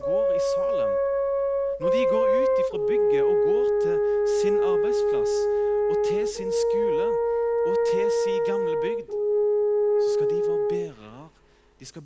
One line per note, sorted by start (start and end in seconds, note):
0.00 1.80 C#5
1.80 2.70 C5
2.70 6.33 G#4
6.34 9.07 A#4
9.08 10.90 G#4